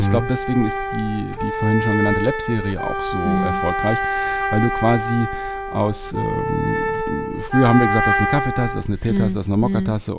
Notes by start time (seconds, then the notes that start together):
0.00 G4
1.37 A4
2.76 G4
6.13 A4
7.49 G4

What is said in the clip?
ich glaube, deswegen ist die, die vorhin schon genannte Lab-Serie auch so mhm. erfolgreich, weil du quasi aus, ähm, früher haben wir gesagt, das ist eine Kaffeetasse, das ist eine Teetasse, mhm. das ist eine Mokka-Tasse mhm.